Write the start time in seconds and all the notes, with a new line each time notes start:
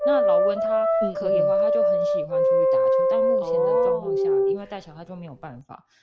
0.00 D5
0.56 E5
1.14 D5
2.29 C5
3.44 B4
4.02 G4